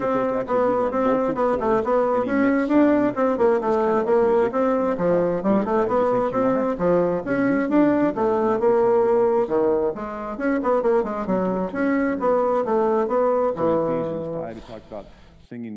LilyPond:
\new Staff \with { instrumentName = "bassoon" } { \time 4/4 \tempo 4 = 133 c'4 b4 c'4 b8 a8 | b4 cis'4 d'4 c'8 ais8 | a4 ais4 c'4 f4 | g8 a8 b4 c'4 f4 |
cis'4 d'4 a4 ais4~ | ais4 dis4 gis4 cis'8 b8 | ais8 gis8 fis4 cis'4 b4 | a4 b4 e2 | }